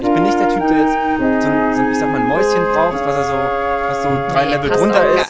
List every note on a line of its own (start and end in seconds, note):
0.00 0.58 D4
0.00 0.58 F4
0.00 1.19 A#4
0.00 0.59 F5
0.58 1.17 D#4
0.58 2.34 D#4
0.58 1.17 G5
1.18 2.32 C4
1.18 2.33 G#4
1.18 1.74 D#5
1.74 2.91 G#5
2.32 2.90 G#3
2.32 4.96 G#4
2.32 2.90 C5
2.90 4.08 C#4
2.90 4.64 C#5
2.90 4.67 F5
4.08 4.65 C#3
4.65 5.23 G#3
4.65 5.23 C5
4.65 5.23 D#5
4.96 5.23 F#4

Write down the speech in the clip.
Ich bin nicht der Typ, der jetzt so ein, so ein ich sag mal, ein Mäuschen braucht, was er so, was so drei Nee, Level drunter ist.